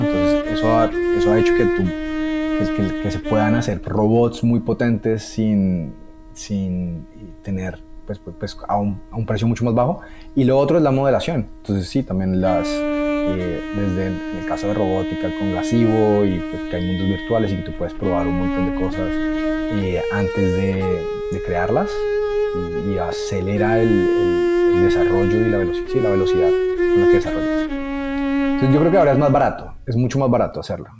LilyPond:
\new Staff \with { instrumentName = "viola" } { \time 4/4 \tempo 4 = 65 d'8 dis'8 f'4 dis'4. d'8 | dis'1~ | dis'1~ | dis'4. d'4 dis'4.~ |
dis'2.~ dis'8 cis'8~ | cis'8 dis'4 ais'4 gis'4.~ | gis'4. f'2~ f'8 | fis'4 f'8 dis'8 cis'2 | }